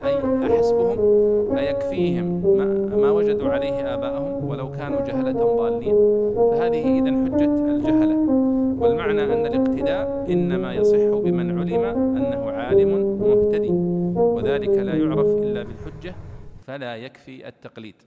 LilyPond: \new Staff \with { instrumentName = "tuba" } { \time 4/4 \tempo 4 = 123 cis'8 c'8 ais4 gis4 cis'4 | f4 g4 gis4 cis'4~ | cis'4 cis4 cis'8 c'8 ais4 | gis4 ais4 c'4 d'4 |
dis'4 c'4 ais8 gis8 ais8 c'8 | cis'4 f8 fis8 gis4 f4 | ais8 c'8 cis'4 g4 gis4 | f4 ais8 gis8 g8 dis8 gis4 | }